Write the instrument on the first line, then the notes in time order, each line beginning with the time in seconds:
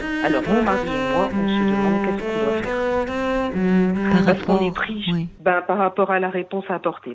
cello
0.00 D#4
0.45 A3
0.67 B3
0.86 C4
1.31 G3
2.20 A3
2.64 B3
3.07 C4
3.54 F#3
3.94 G3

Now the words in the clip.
Alors, mon mari et moi, on se demande qu'est-ce qu'on doit faire. Par Parce qu'on est pris oui. ben, par rapport à la réponse à apporter.